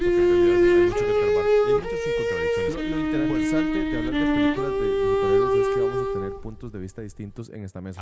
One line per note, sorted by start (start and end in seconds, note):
0.00 0.91 F4
0.91 1.82 G#4
1.83 2.74 A#4
2.75 4.12 D#4
4.12 4.55 D4
4.55 6.37 G4